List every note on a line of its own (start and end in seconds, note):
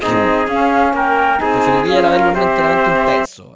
0.00 0.47 C4
0.00 0.48 D#4
0.00 0.94 G#4
0.00 0.47 D#5
0.47 0.93 C#4
0.47 1.37 C#4
0.47 0.94 F5
0.93 1.39 A#3
0.93 1.41 A#4
0.93 1.39 G5
1.37 1.86 C4
1.37 1.84 D#4
1.37 2.10 G#4
1.37 1.86 G#5
1.86 2.32 C#4
1.86 2.32 F4
1.86 2.34 F5
2.11 2.34 A#4
2.32 3.26 C4
2.32 3.25 G4
2.32 3.26 C5
2.32 3.26 E5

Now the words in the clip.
ejemplo. Preferiría ir a verlo en un entrenamiento intenso.